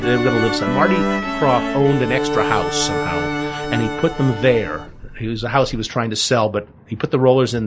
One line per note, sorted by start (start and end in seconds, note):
0.00 0.61 D4
0.00 1.22 D4
0.00 0.61 F#4
0.00 0.58 F#5
0.58 1.22 G3
0.58 1.20 B4
0.58 1.79 E5
1.20 1.81 A3
1.20 1.83 C#4
1.20 4.84 A4
1.81 4.84 D3
1.81 4.87 D4
1.81 4.87 F#5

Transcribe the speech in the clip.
They were going to live. Some Marty Krofft owned an extra house somehow, and he put them there. It was a house he was trying to sell, but he put the rollers in